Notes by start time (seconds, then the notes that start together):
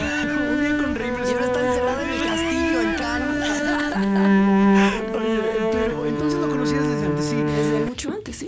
0.00 D4
1.00 B3
1.96 E4
2.95 D4
3.93 G3
4.91 A3
5.90 D3